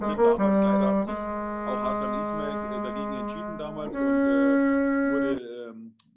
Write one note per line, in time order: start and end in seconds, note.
0.00 0.17 G#3
0.17 0.34 A#3
0.38 1.06 G3
1.06 3.91 G#3
3.91 5.34 C#4